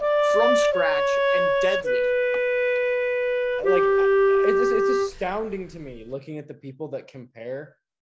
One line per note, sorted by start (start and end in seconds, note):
0.00 0.73 D5
0.73 1.82 C#5
1.84 3.64 B4
3.64 5.10 G4